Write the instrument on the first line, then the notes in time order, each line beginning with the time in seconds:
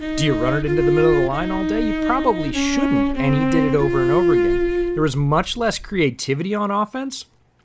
viola
0.00 D#4
0.67 F4
1.32 D#4
2.53 C#4
3.15 C4
3.78 F4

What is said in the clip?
do you run it into the middle of the line all day? You probably shouldn't, and he did it over and over again. There was much less creativity on offense,